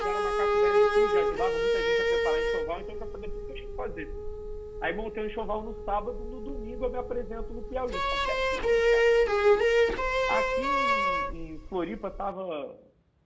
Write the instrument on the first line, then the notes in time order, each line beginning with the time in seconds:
viola
0.00 G#4
1.37 A#4
2.71 G#4
7.92 C#5
8.25 C5
8.63 A#4
9.27 G#4
9.59 A#4
9.97 C5
10.62 C#5